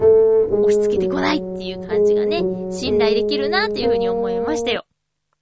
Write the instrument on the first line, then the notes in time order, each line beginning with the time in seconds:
tuba
0.00 A3
0.50 G#3
0.94 F#3
1.89 G#3
2.37 F#3
2.85 G#3
3.81 A#3